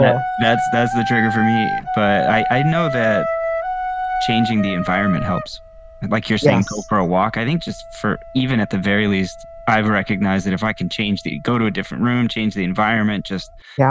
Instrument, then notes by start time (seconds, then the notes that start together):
flute
0.00 F#5
0.90 G5
1.84 F#5
2.72 E5
3.62 F#5
4.55 D#5
5.43 E5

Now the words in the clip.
That, that's that's the trigger for me. But I I know that changing the environment helps. Like you're saying, yes. go for a walk. I think just for even at the very least, I've recognized that if I can change the go to a different room, change the environment, just yeah.